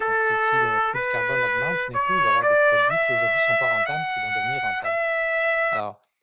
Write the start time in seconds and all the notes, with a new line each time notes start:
0.00 A4
0.94 B4
1.94 C#5
2.42 D5
2.89 E5
3.85 F#5
4.84 E5